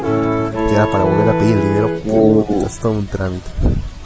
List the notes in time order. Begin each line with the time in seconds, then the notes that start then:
0.00 A2 C#4 E4 A4
0.51 A3 E4 A4 C#5
0.98 E3 B4
1.52 G#4